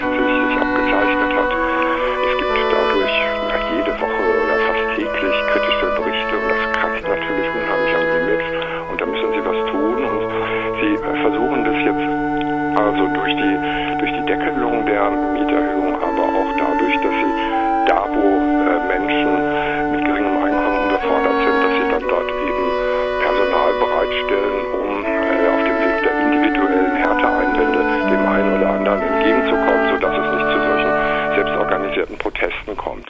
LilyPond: <<
  \new Staff \with { instrumentName = "flute" } { \time 4/4 \tempo 4 = 60 b'4. cis''8 d''4 e''4 | cis''4 d''4 cis''4 b'4~ | b'4 cis''2 fis''4~ | fis''1 |
a''4. g''8 fis''2~ | fis''2 d''2~ | d''4 e''4 fis''2 | e''2 d''2 | }
  \new Staff \with { instrumentName = "oboe" } { \time 4/4 fis'2 b'2 | a'4 b'4 a'4 gis'4~ | gis'4 a'2.~ | a'1~ |
a'1~ | a'8 b'8 cis''4 b'2~ | b'4 a'2 b'4~ | b'4 a'8 g'8 fis'2 | }
  \new Staff \with { instrumentName = "clarinet" } { \time 4/4 d'4. e'8 fis'4 e'4~ | e'1~ | e'2. d'4~ | d'1 |
e'8 d'8 e'4 d'2~ | d'4 cis'4 fis'2~ | fis'4 e'4 d'2~ | d'4 cis'4 a2 | }
  \new Staff \with { instrumentName = "bassoon" } { \time 4/4 b,4 b4. a8 gis4 | a4 gis4 a4 e4~ | e4 a4 a,4 d4~ | d2. d'4 |
cis'2 d'4 d4 | d'4 ais4 b2~ | b4 cis'4 d'8 cis'8 b8 a8 | g4 a4 d2 | }
>>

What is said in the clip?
sich, sich abgezeichnet hat. Es gibt dadurch jede Woche oder fast täglich kritische Berichte und das kratzt natürlich unheimlich am Image und da müssen sie was tun und sie versuchen das jetzt also durch die durch die Deckelung der Mieterhöhung, aber auch dadurch, dass sie da, wo äh, Menschen mit geringem Einkommen überfordert sind, dass sie dann dort eben Personal bereitstellen, um äh, auf dem Weg der individuellen Härteeinwände dem einen oder anderen entgegenzukommen, sodass es nicht zu solchen selbstorganisierten Protesten kommt.